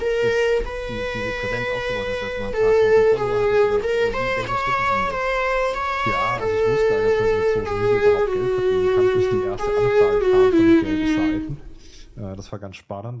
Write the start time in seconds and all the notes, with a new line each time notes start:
0.00 A#4
0.65 B4
2.53 A4
3.17 G#4
3.83 A#4
4.13 C5
4.47 C#5
5.11 C5
5.74 C#5
6.38 A4
7.65 G#4
8.27 F#4
9.58 G#4
10.20 F#4
10.52 E4
10.84 D#4